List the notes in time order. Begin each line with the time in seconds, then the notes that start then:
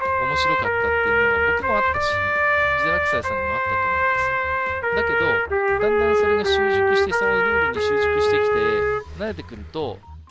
0.00 C5
0.64 A#4
1.62 C5
1.93 D5
3.23 C5
4.82 A#4
5.50 G4
5.79 G#4
6.44 G4
7.11 A#4
7.75 G#4